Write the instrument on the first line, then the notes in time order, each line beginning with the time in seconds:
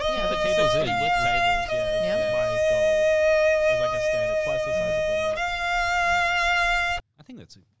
violin
0.00 D#5
0.86 F5
1.68 D#5
5.35 F5